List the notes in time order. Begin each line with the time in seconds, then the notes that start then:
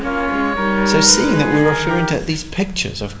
0.00 A#3 C#4 F4 C#5
0.31 G#3
0.55 G3 D#4 A#4
1.06 G#3 B4
1.36 G#4
1.61 D#3 A#4
1.88 G4